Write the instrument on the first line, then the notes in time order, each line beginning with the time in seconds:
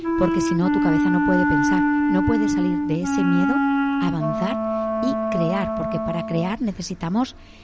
clarinet
0.00 E4
0.59 D4
2.99 C#4
4.17 A3